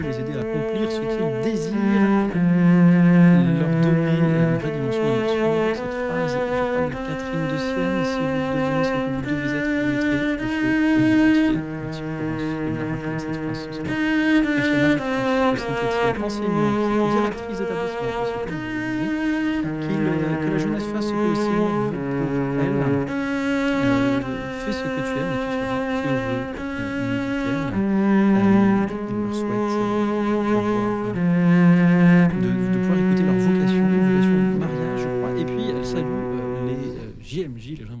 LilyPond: \new Staff \with { instrumentName = "cello" } { \time 4/4 \tempo 4 = 52 a4. g8 f4 e4 | a4 b4 c'2 | d'4 dis'4 dis2 | dis'8 d'8 c'8 ais8 gis4 ais4 |
dis'4 dis4 gis4 cis4 | cis'4 c'2 cis'4 | g4 gis2 f4 | fis2 b,2 | }